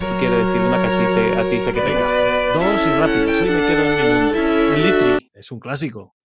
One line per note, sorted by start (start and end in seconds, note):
0.00 1.73 F#3
0.00 2.62 F#4
0.00 1.74 A#4
0.00 1.74 C#5
1.73 2.59 B3
1.73 2.61 B4
1.73 2.59 D5
2.59 3.46 C#4
2.59 3.47 E4
2.59 5.19 A4
2.59 3.03 E5
3.04 3.26 F#5
3.26 3.46 G5
3.46 4.32 D4
3.46 4.34 D4
3.46 4.33 F#5
4.32 4.79 C#4
4.32 4.76 E4
4.32 5.19 E5
4.79 5.19 D4
4.79 5.19 F#4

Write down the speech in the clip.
Si tú quieres decir una que así se, a ti sé que te Venga, gusta. dos y rápidas. Hoy me quedo en mi mundo. El litri es un clásico.